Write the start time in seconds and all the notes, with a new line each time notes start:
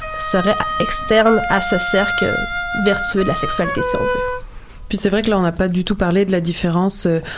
0.00 D#5
1.24 F5
3.16 D#5
3.62 C#5
3.76 B4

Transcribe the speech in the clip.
seraient externes à ce cercle vertueux de la sexualité, si on veut. Puis c'est vrai que là, on n'a pas du tout parlé de la différence euh,